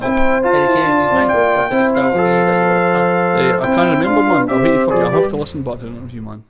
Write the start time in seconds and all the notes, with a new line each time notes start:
0.00 C4 E4 C5 G5
0.42 F4 A5
0.65 E4
0.84 D4 D5
1.10 C4
1.27 A#3 G5
1.70 C4 E4 C5
1.94 F5
2.12 F3 A4
3.62 C4 E4 G5
4.03 D4 F4 F5
4.27 B4
4.47 C4 G4 C5 E5
4.89 F3 G#4 D5
5.10 G3 G4 B4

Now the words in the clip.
up. Had he changed his mind, or did he still agree that you were a cunt? Uh, I can't remember, man. I'll hate fuck it. I'll have to listen back to the interview, man.